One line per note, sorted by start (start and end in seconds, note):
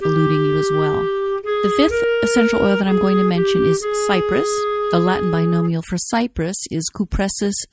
0.00 1.43 G4
1.43 1.90 G#4
1.90 2.85 A#4
2.85 3.33 G#4
3.33 3.79 G4
3.79 5.70 G#4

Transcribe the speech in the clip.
eluding you as well. The fifth essential oil that I'm going to mention is cypress. The Latin binomial for cypress is Cupressus